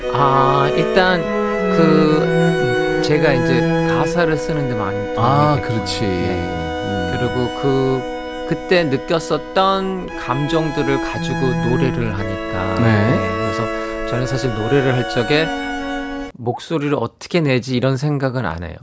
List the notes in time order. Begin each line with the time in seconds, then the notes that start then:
0.00 B3 F#4 B4 D#5
0.55 A3
1.05 G#3 G#4 E5
1.58 F#3
2.07 E3 F#4 F#5
2.60 D#3
3.10 E3 E4 G#5
4.14 B3 D#4 F#5
10.07 E4 G#5
11.15 E3
12.16 A3 C#5 E5
14.23 A#3 F#5
15.27 C#4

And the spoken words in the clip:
아, 일단 그 제가 이제 가사를 쓰는데 많이 도움이 아, 됐고요. 그렇지. 네. 음. 그리고 그 그때 느꼈었던 감정들을 가지고 노래를 하니까. 네. 그래서 저는 사실 노래를 할 적에 목소리를 어떻게 내지 이런 생각은 안 해요.